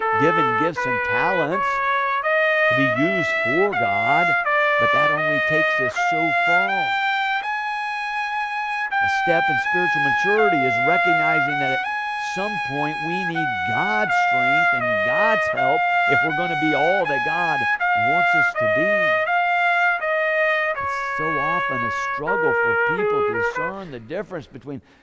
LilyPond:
\new Staff \with { instrumentName = "trumpet" } { \time 4/4 \tempo 4 = 81 a'4 b'4 cis''4 dis''4 | e''4 f''4 d''4 dis''4 | f''4 g''4 gis''2 | g''4 gis''4 f''4. fis''8 |
gis''2 fis''4 f''4 | dis''4 f''4 fis''4 gis''4 | f''4 dis''4 f''4 dis''4 | cis''2 ais'4 gis'8 ais'16 b'16 | }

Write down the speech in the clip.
given gifts and talents to be used for God, but that only takes us so far. A step in spiritual maturity is recognizing that at some point we need God's strength and God's help if we're going to be all that God wants us to be. It's so often a struggle for people to discern the difference between